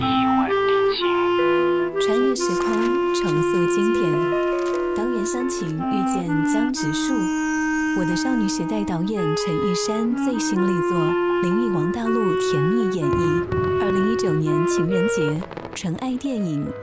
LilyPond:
\new Staff \with { instrumentName = "clarinet" } { \time 4/4 \tempo 4 = 125 c'4 g'4 f'2 | g'4 f'2.~ | f'1 | c'4 d'4 dis'2~ |
dis'2. gis'4~ | gis'4 cis'8 dis'8 f'2~ | f'4 fis'2 f'4 | fis'2 f'4 ais'4 | }